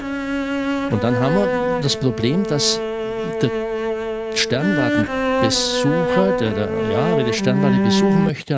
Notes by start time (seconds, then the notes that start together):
0.00 C#4
0.91 B3
1.84 A3
4.59 D4
5.06 C4
5.52 B3
6.49 A3
7.37 G3